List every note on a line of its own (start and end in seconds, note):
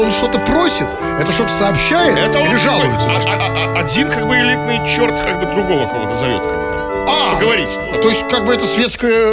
0.00 0.48 G3
0.00 0.97 D4
0.00 1.95 G4
0.00 1.01 B4
0.48 0.97 F#3
0.99 1.97 E3
0.99 1.95 E4
0.99 1.96 C#5
1.95 2.95 D3
1.95 2.45 A3
1.95 2.69 F#4
1.95 2.94 D5
2.47 3.43 D4
2.71 2.96 G4
2.95 3.94 A2
2.95 5.91 A4
2.95 3.94 E5
3.43 3.92 C#4
3.94 4.93 D3
3.94 7.87 D4
3.94 6.88 F#5
4.93 5.42 D4
5.42 5.90 C#4
5.90 6.39 B3
5.90 7.86 B4
6.39 6.88 A3
6.88 7.86 G3
6.88 8.83 E5
7.86 8.83 A3
7.86 8.83 C#4
7.86 8.35 A4
8.37 8.83 G4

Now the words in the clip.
он что-то просит, это что-то сообщает это или жалуется? А, а, а, один как бы элитный черт как бы другого кого-то зовет, как бы там. А, поговорить. Ну, то есть как бы это светская